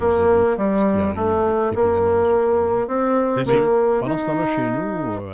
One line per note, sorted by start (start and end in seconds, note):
0.00 0.57 A#3
0.57 1.14 G3
1.15 1.72 A3
1.75 2.87 A#3
2.87 3.45 C4
3.45 4.03 A#3
4.05 5.20 D#4